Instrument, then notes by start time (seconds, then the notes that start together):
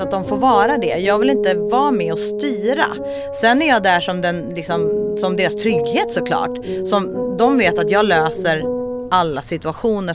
tuba
0.00 C#4
0.25 C4
0.49 A#3
1.01 G#3
2.95 C#4
4.69 G#3
5.68 A#3
6.14 B3
6.65 F#3
7.14 B3
7.38 A#3
7.63 G#3
8.13 A#3
8.35 F#3
8.60 B3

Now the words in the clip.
att de får vara det. Jag vill inte vara med och styra. Sen är jag där som, den, liksom, som deras trygghet såklart. Som de vet att jag löser alla situationer